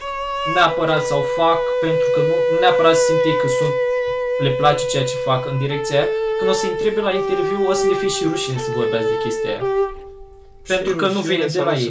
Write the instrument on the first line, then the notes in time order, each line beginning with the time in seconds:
violin
0.00 C#5
0.67 B4
5.69 A4
7.09 G4
8.55 A4
9.58 G4